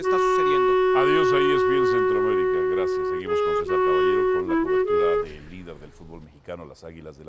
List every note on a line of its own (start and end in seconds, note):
0.00 3.22 F#4
3.24 3.64 G#4
3.65 4.44 F#4
4.44 4.64 E4
4.64 4.84 F#4
4.84 5.24 G#4